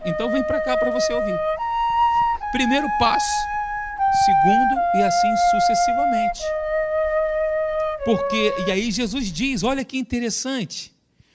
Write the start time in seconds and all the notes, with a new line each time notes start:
0.00 D#5
1.57 A#5
2.40 G#5
3.98 G5
4.75 F5
6.39 D#5
7.98 C#5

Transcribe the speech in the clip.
Então vem para cá para você ouvir. Primeiro passo, segundo e assim sucessivamente. Porque, e aí Jesus diz: olha que interessante,